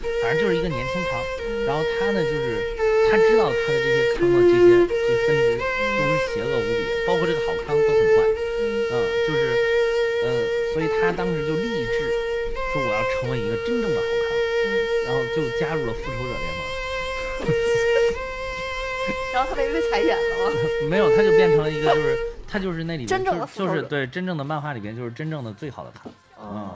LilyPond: \new Staff \with { instrumentName = "viola" } { \time 4/4 \tempo 4 = 86 ais'4 c''4 ais'2 | a'4 ais'4 f'4 ais'4 | c''4 ais'2 a'4 | ais'2.~ ais'8 a'8 |
ais'2 c''4 ais'4~ | ais'2. c''4~ | c''4 ais'4 c''2 | ais'2 a'4 ais'4 | }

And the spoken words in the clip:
反正就是一个年轻康。然后他呢，就是他知道他的这些康的这些这些分支都是邪恶无比，包括这个好康都很坏。嗯，嗯，就是。嗯，所以他当时就立志，说我要成为一个真正的好康，嗯，然后就加入了复仇者联盟。然后他没被裁剪了吗？没有，他就变成了一个，就是他就是那里面真正的就就是对真正的漫画里边就是真正的最好的康，